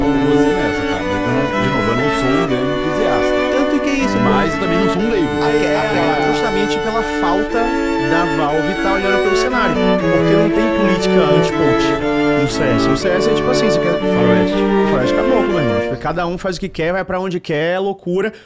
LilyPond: <<
  \new Staff \with { instrumentName = "violin" } { \time 4/4 \tempo 4 = 120 fis''2. e''4~ | e''4 d''2. | e''2 fis''2~ | fis''2. a''4~ |
a''4 fis''2 e''8 d''8 | cis''8 d''8 cis''4 d''4 e''4 | f''4 e''4 d''2~ | d''4 ais'4 c''4 d''4 | }
  \new Staff \with { instrumentName = "violin" } { \time 4/4 a'2 b'2 | a'8 g'8 fis'2. | b'4 a'2.~ | a'1~ |
a'2 d''8 cis''8 b'8 a'8 | gis'4 a'2.~ | a'4. g'8 fis'2 | a'4 g'4 f'2 | }
  \new Staff \with { instrumentName = "viola" } { \time 4/4 d'1 | cis'4 d'2.~ | d'4 cis'4 d'2~ | d'2. e'4~ |
e'4 d'8 e'8 fis'4 b4 | e'2 fis'4 e'4 | d'4 cis'4 a2 | d'4. dis'8 d'8 c'8 ais4 | }
  \new Staff \with { instrumentName = "cello" } { \time 4/4 d4 d'8 cis'8 b8 a8 g8 gis8 | a8 ais8 b2. | g4 a4 d2~ | d2 d'4 cis'4 |
d'8 cis'8 d'8 cis'8 b8 a8 gis8 fis8 | e4 a8 g8 fis8 e8 d8 cis8 | d4 a,4 d2 | fis4 g4 a4 ais4 | }
>>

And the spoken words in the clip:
Tô com você nessa, tá? Mas eu não, de novo, eu não sou um grande entusiasta. Tanto que é isso, pô. mas eu também não sou um leigo. É, é- aquela- é justamente pela falta da Valve estar olhando pelo cenário. Porque não tem política anti-poach no CS. No CS é tipo assim, você quer. Faroeste. Faroeste caboclo, meu irmão. Tipo, cada um faz o que quer, vai pra onde quer, é loucura.